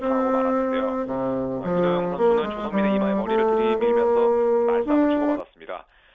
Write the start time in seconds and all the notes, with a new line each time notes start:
0.00 C4
1.06 C3
1.64 F3
2.17 A#3
2.42 G#3
2.71 G3
3.25 A3
3.79 A#3
4.85 D4